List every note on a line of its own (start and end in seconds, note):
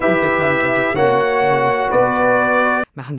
0.00 0.94 E4
0.00 0.95 G4
0.00 0.94 B4
0.00 0.95 E5
0.94 1.90 A#3
0.94 2.84 F#4
0.94 1.89 C#5
0.94 1.90 F#5
1.90 2.84 B3
1.90 2.84 B4
1.90 2.84 D5